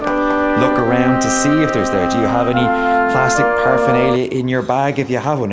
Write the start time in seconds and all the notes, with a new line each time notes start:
0.00 B3 D4 G4 D5
0.83 C4 D#5
2.51 A3 F4 F5
3.34 A#3 D5